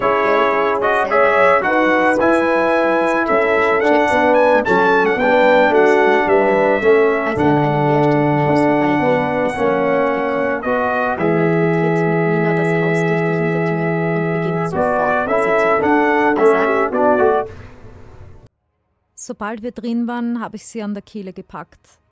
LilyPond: <<
  \new Staff \with { instrumentName = "trumpet" } { \time 4/4 \tempo 4 = 110 cis''4. dis''8 e''4 fis''4 | gis''2 e''4 fis''4 | gis''8 a''8. fis''16 g''4 fis''4 e''8~ | e''4. fis''2~ fis''8~ |
fis''2.~ fis''8 dis''8~ | dis''8 e''2.~ e''8~ | e''2. d''4 | e''4 fis''4 e''4 d''4 | }
  \new Staff \with { instrumentName = "horn" } { \time 4/4 gis'2 cis''4 b'4~ | b'2 a'4. b'8~ | b'8 a'4 b'4 fis'4 b'8~ | b'8 a'2.~ a'8~ |
a'8 b'4 cis''2 b'8~ | b'1~ | b'1 | a'2~ a'8 g'8 fis'4 | }
  \new Staff \with { instrumentName = "trombone" } { \time 4/4 e'4. fis'8 gis'4 fis'4 | e'2. d'4~ | d'8 cis'4 d'2~ d'8~ | d'8 cis'4 d'2~ d'8~ |
d'4. cis'2 fis'8~ | fis'8 gis'2.~ gis'8~ | gis'2. fis'4 | e'4 d'4 cis'4 d'8 fis'8 | }
  \new Staff \with { instrumentName = "tuba" } { \time 4/4 cis'2. dis'4 | e'2 cis'4 d'8 b8~ | b8 fis4 b4 a4 g8~ | g8 a4 d2 d'8~ |
d'8 b4 ais2 b8~ | b8 e2.~ e8~ | e2. b4 | cis'4 d'4 a4 b8 a8 | }
>>